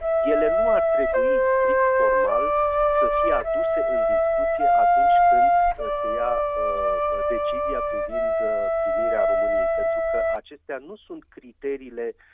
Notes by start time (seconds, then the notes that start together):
0.00 E5
1.13 C5
2.27 D5
3.43 E5
4.57 F5
5.77 D5
8.08 E5